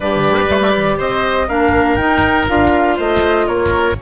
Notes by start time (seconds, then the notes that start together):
0.00 G2 G4 B4 D5
0.48 G3
0.97 C4 C5 D#5
1.48 A#3 D4 A#4 F5
1.96 D#4 G5
2.48 D4 F4 F5
2.96 A3 C5 D#5
3.47 A#3 A#4 C#5